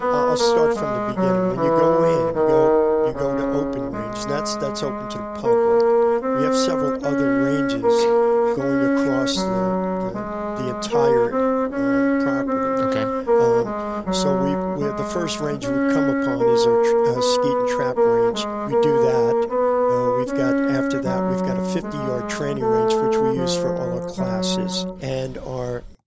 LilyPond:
\new Staff \with { instrumentName = "bassoon" } { \time 4/4 \tempo 4 = 77 b8 ais8 gis8 fis8 e4 dis4 | cis4 gis2 ais4 | c'4 cis'4 ais4 cis'4 | fis4 gis4 ais8 c'8 cis'4 |
c'4 ais8 gis8 fis4 gis4 | cis'4 ais4 b4 ais8 gis8 | ais4 b4 cis'4 fis4 | gis4 a4 f4 fis4 | }